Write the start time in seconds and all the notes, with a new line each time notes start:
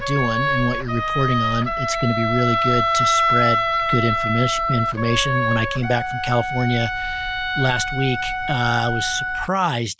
0.00 C#5
0.87 D#5
1.65 E5
4.95 C#5
5.82 F#5